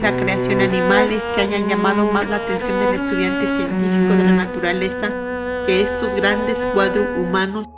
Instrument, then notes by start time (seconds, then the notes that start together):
cello
0.01 B2
0.71 B3
1.10 A#3
1.47 G#3
2.24 A#3
2.61 B3
2.95 C#4
3.69 F#3
4.44 B3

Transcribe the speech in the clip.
la creación animales que hayan llamado más la atención del estudiante científico de la naturaleza que estos grandes cuadros humanos,